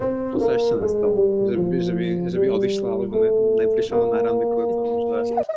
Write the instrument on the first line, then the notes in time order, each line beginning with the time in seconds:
tuba
0.00 C4
0.40 A#3
0.80 G#3
1.15 G3
1.56 F3
2.33 G3
3.12 A3
3.90 A#3